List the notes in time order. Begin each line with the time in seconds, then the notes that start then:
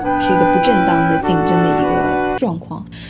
0.00 B3 D4 B4 G5
0.60 C#4 E4
1.20 D4 F#4 A4 F#5
1.82 B4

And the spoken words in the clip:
是一个不正当的竞争的一个状况。